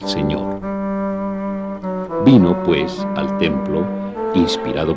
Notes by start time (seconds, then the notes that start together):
0.01 G2
0.61 G3
1.81 F#3
2.08 E3
2.37 F#3
2.95 G3
4.13 A3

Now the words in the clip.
Señor. Vino, pues, al templo, inspirado